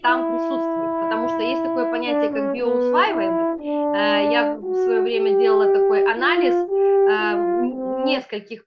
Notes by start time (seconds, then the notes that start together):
0.03 E4
2.06 D4
2.31 C#4
2.57 B3
3.06 E4
3.58 D4
4.62 F#4
5.10 G4
6.16 F4
6.67 G4
7.18 F4
7.70 C4